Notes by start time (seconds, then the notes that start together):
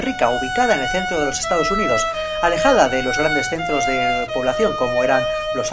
0.00 F#5
1.43 E5
2.13 D#5
2.84 F#5
3.57 F5
4.28 D#5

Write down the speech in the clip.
rica, ubicada en el centro de los Estados Unidos, alejada de los grandes centros de población como eran Los